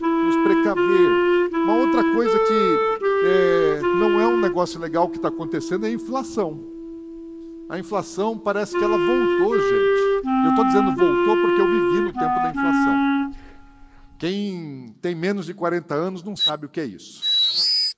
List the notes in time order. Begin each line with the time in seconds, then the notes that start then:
0.00 E4
0.73 F4
1.50 E4
2.22 A4
3.00 G4
3.80 F4
4.54 E4
8.71 F4
9.49 G4
10.23 C4
10.96 F4
12.14 B3
12.53 C#4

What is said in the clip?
nos precaver. Uma outra coisa que é, não é um negócio legal que está acontecendo é a inflação. A inflação parece que ela voltou, gente. Eu estou dizendo voltou porque eu vivi no tempo da inflação. Quem tem menos de 40 anos não sabe o que é isso.